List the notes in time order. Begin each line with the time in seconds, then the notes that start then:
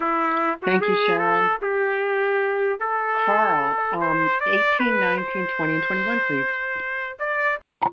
0.00 E4
0.62 F#4
0.81 G#4
1.18 A4
1.61 G4
2.79 A4
4.00 C5
4.40 D5
4.79 B4
5.17 C5
7.19 D5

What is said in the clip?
Thank you, Sharon. Carl, um, 18, 19, 20, and 21, please.